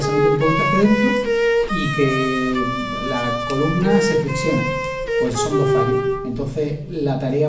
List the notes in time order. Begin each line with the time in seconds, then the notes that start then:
0.00 G#4
0.40 C#5
0.84 B4
1.25 A#4
1.68 D#5
2.54 D5
3.84 A#4
4.27 C5
5.07 A#4
5.34 G#4
5.50 G4